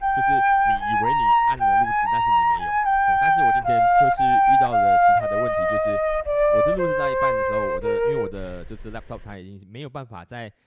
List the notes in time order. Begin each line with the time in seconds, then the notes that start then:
0.00 G5
0.80 G#5
1.03 A#5
1.59 G5
1.83 G#5
2.05 A#5
2.59 G#5
2.85 G5
3.63 F5
4.16 G5
4.71 F5
5.19 D#5
6.25 D5
6.77 C5
7.81 A#4